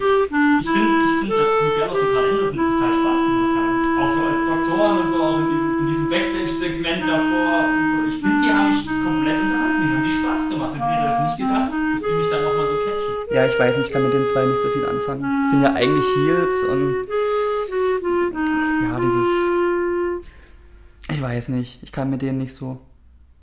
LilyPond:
\new Staff \with { instrumentName = "clarinet" } { \time 4/4 \tempo 4 = 95 g'8 d'8 e'4 a'4 g'4 | e'1~ | e'2. dis'4~ | dis'4 d'4 dis'2~ |
dis'4 ais4 c'8 dis'8 gis'4~ | gis'4 ais'4 gis'2 | cis'4 fis'2 gis'4 | fis'8 f'8 dis'4 f'2 | }